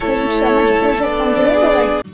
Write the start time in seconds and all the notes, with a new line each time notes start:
0.00 A3 E4 A4 C#5
1.01 B3 D4 D5
1.53 G#4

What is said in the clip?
que a gente chama de projeção de rebanho.